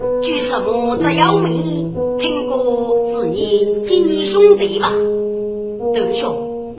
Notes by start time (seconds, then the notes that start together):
0.00 B3
0.96 E3
1.94 B3
2.87 A#3
3.39 G#3
3.86 G3
4.84 G#3
5.79 A#3